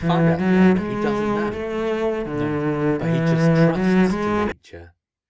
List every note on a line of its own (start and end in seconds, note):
0.01 0.39 E3
0.39 0.76 F#3
0.77 1.52 G#3
1.52 2.25 A3
2.25 3.00 D3
3.01 3.75 E3
3.75 4.10 F#3
4.10 4.47 G#3